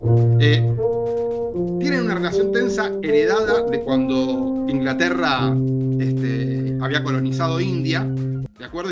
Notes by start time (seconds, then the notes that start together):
0.02 A#2
0.77 A#3
1.53 F3
2.30 G3
3.06 A3
3.47 A#3
3.86 C4
5.37 C3